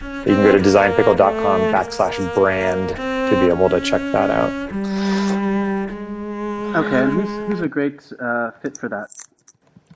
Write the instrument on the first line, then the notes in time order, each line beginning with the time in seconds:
cello
0.01 C#4
0.27 C4
0.60 A#3
1.18 A3
1.78 A#3
2.97 C4
3.51 C#4
4.70 G3
5.89 G#3